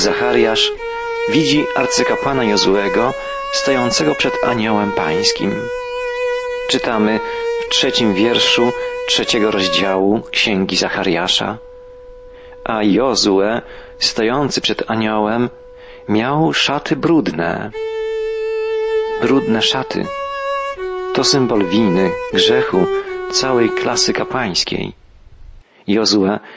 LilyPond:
\new Staff \with { instrumentName = "violin" } { \time 4/4 \tempo 4 = 78 gis'4 ais'4 b'4 ais'8 b'8 | cis''4. b'8 ais'4 b'4~ | b'4 ais'4 b'2 | cis''4 b'2.~ |
b'1~ | b'2. a'4~ | a'2 cis''4 fis'4 | b'4 a'8 g'8 fis'2 | }